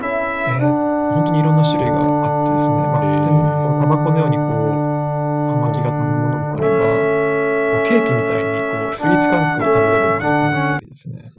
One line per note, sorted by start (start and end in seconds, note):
0.00 0.58 C#4
0.00 0.58 E4
0.00 10.79 A4
0.00 0.59 E5
0.58 1.78 D4
0.58 6.58 D4
0.58 6.59 F#5
1.80 6.56 D3
6.56 8.96 A3
6.56 8.97 C#4
6.56 9.01 E5
8.97 9.58 D4
8.97 9.62 D4
8.97 9.60 F#5
9.60 10.20 A3
9.60 10.21 C#4
9.60 10.19 E5
10.19 10.79 D3
10.19 10.51 D4
10.19 10.79 F#5
10.51 10.79 C#4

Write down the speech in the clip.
えー本当にいろんな種類があってですね、まあ、へーこうタバコのようにこう、葉巻型のものもあれば、こうケーキみたいにこうスイーツ感覚で食べれる麻薬もあったりですね。